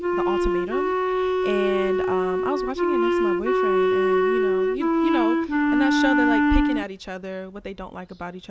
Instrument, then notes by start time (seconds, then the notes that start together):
clarinet
0.00 F4
0.68 F#4
2.75 F4
3.42 F#4
4.77 E4
5.48 D4